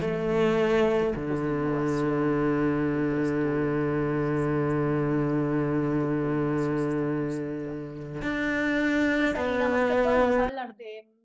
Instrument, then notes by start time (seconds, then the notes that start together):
cello
0.00 A3
1.15 D3
8.21 D4
9.36 B3